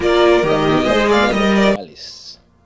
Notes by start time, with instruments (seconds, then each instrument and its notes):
0.00 cello A#3, viola F4, violin A#4 D5
0.43 cello D#3, viola G4, violin D#5
0.84 cello G#3, viola G#4, violin C5
1.07 violin D5 F5
1.30 cello G3, viola A#4, violin D#5
1.55 violin D5